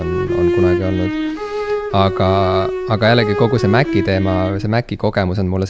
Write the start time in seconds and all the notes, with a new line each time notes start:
0.00 F#4
0.27 F4
0.80 D#4
1.36 G#4
1.90 F#4
3.02 G#4
3.55 F#4
3.84 E4
4.10 D#4